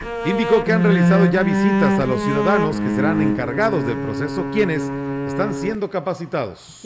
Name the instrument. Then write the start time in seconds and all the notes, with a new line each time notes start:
cello
0.02 A#3
0.66 F3
1.34 G3
2.02 G#3
2.70 G#2
3.38 C#3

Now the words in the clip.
Indicó que han realizado ya visitas a los ciudadanos que serán encargados del proceso, quienes están siendo capacitados.